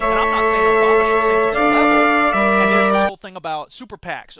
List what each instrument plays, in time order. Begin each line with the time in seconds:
0.00 bassoon A3, viola A4, saxophone C#5, trumpet E5
1.53 bassoon D4, saxophone D5, trumpet F5
2.32 bassoon G3, viola A#4, trumpet E5
2.93 trumpet G5